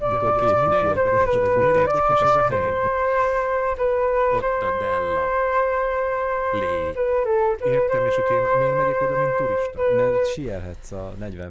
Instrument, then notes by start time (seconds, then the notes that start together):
flute
0.00 D5
0.96 C5
1.25 B4
1.86 D5
2.50 C5
3.77 B4
4.41 C5
6.95 B4
7.24 A4
7.60 B4
7.88 C5
9.76 B4